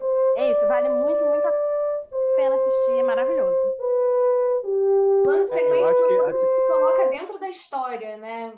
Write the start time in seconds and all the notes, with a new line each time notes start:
0.00 C5
0.37 D5
2.11 C5
3.78 B4
4.63 G4
5.48 B4
6.30 C5